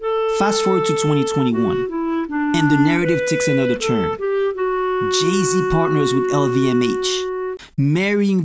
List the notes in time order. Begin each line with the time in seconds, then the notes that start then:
0.00 A4
1.51 F#4
1.88 E4
2.28 D4
3.02 B4
3.79 A4
4.18 G4
4.54 F#4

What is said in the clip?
Fast forward to 2021, and the narrative takes another turn. Jay Z partners with LVMH, marrying